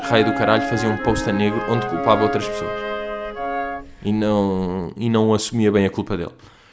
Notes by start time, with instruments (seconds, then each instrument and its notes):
0.00 bassoon C#3, clarinet C#4, oboe G#4, flute F5
0.49 bassoon C#4
0.72 clarinet F4, flute F#5
0.97 bassoon C4, clarinet D#4, flute G#5
1.42 bassoon G#3, clarinet G#4, oboe C5
1.69 flute F#5
1.90 bassoon C#4, oboe C#5, flute F5
2.39 bassoon G#3, oboe C5, flute D#5
3.34 bassoon C#3, oboe C#5, flute F5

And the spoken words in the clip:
Raio do caralho fazia um post a negro onde culpava outras pessoas. E não, e não assumia bem a culpa dele.